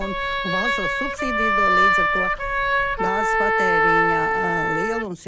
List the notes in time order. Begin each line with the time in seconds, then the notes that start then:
0.00 C#5
1.18 D5
2.38 C#5
2.97 A4